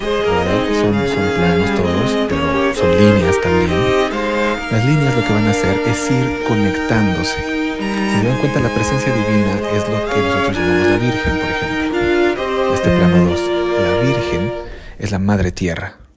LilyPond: <<
  \new Staff \with { instrumentName = "violin" } { \time 4/4 \tempo 4 = 131 dis''2 f''2 | dis''4 cis''4 c''4 ais'4 | dis''4 f''2.~ | f''2 g''2~ |
g''4 ais''4 gis''2~ | gis''4 dis''4 f''4 gis''4 | g''2 f''4 dis''4~ | dis''4 d''2. | }
  \new Staff \with { instrumentName = "violin" } { \time 4/4 c''8 ais'8 gis'2.~ | gis'4. g'8 gis'4 g'8 f'8 | g'4 c''4 ais'2~ | ais'1~ |
ais'2 c''2~ | c''2 cis''4 ais'4~ | ais'2. c''4~ | c''4 ais'2. | }
  \new Staff \with { instrumentName = "viola" } { \time 4/4 gis'4 dis'4 cis'2 | c'4 cis'4 dis'2~ | dis'2. d'4~ | d'2 dis'2~ |
dis'1~ | dis'4 gis'2 f'4 | dis'2 f'4 g'4 | f'1 | }
  \new Staff \with { instrumentName = "cello" } { \time 4/4 gis8 ais8 c'8 gis8 cis8 dis8 f8 g8 | gis4 ais4 c'8 cis'8 dis'4 | c'4 gis4 ais2~ | ais2 dis'2~ |
dis'4 g4 gis2~ | gis2 cis'4 d'4 | dis'2 d'4 c'4 | f4 ais2. | }
>>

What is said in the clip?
¿verdad? Son, son planos todos, pero son líneas también. Las líneas lo que van a hacer es ir conectándose. Si se dan cuenta, la presencia divina es lo que nosotros llamamos la Virgen, por ejemplo. Este plano 2, la Virgen es la Madre Tierra,